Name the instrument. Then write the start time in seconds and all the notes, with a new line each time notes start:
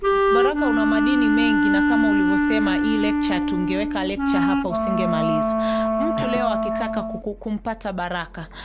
clarinet
0.01 G4
0.51 D4
4.14 C#4
4.67 A3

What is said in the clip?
baraka una madini mengi na kama ulivyosema hii lecture tungeweka lecture hapa usingemaliza. Mtu leo akitaka kuku, kumpata baraka